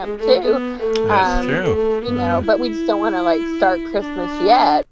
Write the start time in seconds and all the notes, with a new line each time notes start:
0.01 G#3
0.19 A3
0.42 B3
0.79 A3
1.24 B3
1.62 A3
2.02 B3
2.43 E4
4.00 D4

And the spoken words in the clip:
up too. That's Um, true. You Uh, know, but we just don't want to like start Christmas yet.